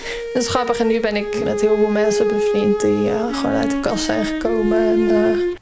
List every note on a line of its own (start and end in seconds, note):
0.00 1.11 A#4
1.11 3.29 G#4
3.29 3.84 C#4
3.88 4.43 D#4
4.43 5.55 F4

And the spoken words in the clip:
Dat is grappig. En nu ben ik met heel veel mensen bevriend die eh, gewoon uit de kast zijn gekomen. En, eh,